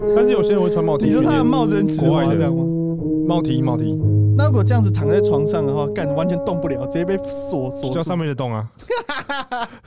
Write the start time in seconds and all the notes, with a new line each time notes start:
0.00 G#3
1.01 D#3
1.98 E3
3.00 D#3
4.00 G#2
5.00 G#3
5.99 C#4